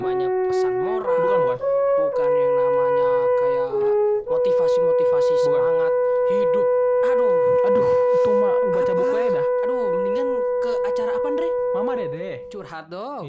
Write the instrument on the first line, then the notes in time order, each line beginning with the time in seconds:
horn
0.00 F#4
1.04 B4
1.60 C#5
2.12 B4
3.70 G#4
4.26 B4